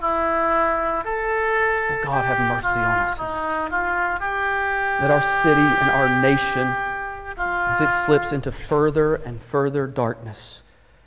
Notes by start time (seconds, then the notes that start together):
0.00 E4
1.04 A4
2.11 G4
2.62 F4
3.17 D#4
3.69 F4
4.19 G4
7.37 F4